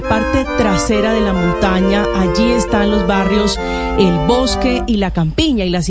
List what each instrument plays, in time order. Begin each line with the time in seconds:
0.00 bassoon C4, clarinet D#4, flute C5, violin G#5
0.43 bassoon B3, clarinet D4, flute D5, violin G5
0.65 violin F5
0.89 bassoon C4, clarinet G4, flute C5, violin D#5
1.09 bassoon A#3
1.33 bassoon A3, clarinet F4, violin F5
1.54 violin D#5
1.78 bassoon A#3, violin D5
2.01 flute A#4
2.21 bassoon F3, flute A4, violin C5
2.66 bassoon A#3, flute A#4, violin D5
2.86 bassoon A3
3.11 bassoon G3, clarinet G4, violin E5
3.54 bassoon F3, clarinet C4, flute A4, violin F5
4.00 violin D5
4.44 bassoon G3, clarinet B3, flute G4
4.65 flute F4